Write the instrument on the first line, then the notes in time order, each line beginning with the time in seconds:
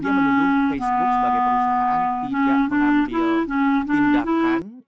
clarinet
0.00 C#4
0.78 B3
2.30 C#4
2.68 D4
3.10 E4
3.46 C#4
3.85 D4
4.23 E4